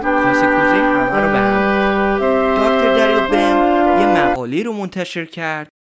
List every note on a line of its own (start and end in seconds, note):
0.00 1.11 B3
0.00 1.09 D4
0.00 1.11 G4
0.00 2.19 G5
1.10 2.19 G3
1.10 3.29 G4
1.10 2.21 B4
2.19 3.27 C4
2.19 3.84 C5
2.19 3.28 E5
3.27 4.36 D4
3.27 4.36 F4
3.27 4.36 F5
3.85 4.36 B4